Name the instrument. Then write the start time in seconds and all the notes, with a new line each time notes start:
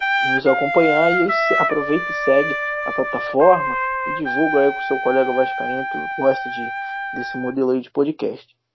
trumpet
0.00 G5
0.45 F5
1.28 E5
1.69 D5
3.39 C5
4.23 G5